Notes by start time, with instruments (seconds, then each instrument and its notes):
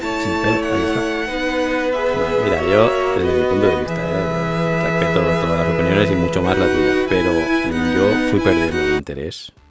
0.00 cello A3, viola E4, violin C#5 A5
0.62 violin F#5
1.26 cello B3, viola D#4, violin B4
1.92 viola G#4, violin E5
2.55 cello A#3, viola F#4, violin C#5
3.21 cello B3, violin B4 D#5
3.85 cello E3, viola G#4, violin E5
6.42 cello D#4, viola F#4, violin F#5
7.05 cello E4, viola E4, violin G#5
7.71 viola B3, cello D#4, violin F#5
8.36 cello E4, viola E4, violin G#5
8.69 cello D#4, viola F#4, violin F#5